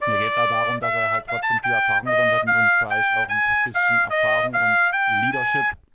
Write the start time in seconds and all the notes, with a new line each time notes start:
0.01 D5
0.81 E5
1.27 F5
1.42 A5
1.63 G5
2.05 D#5
2.46 F5
2.89 G5
3.28 G#5
3.74 F5
4.09 D#5
4.52 F5
4.92 G5
5.32 G#5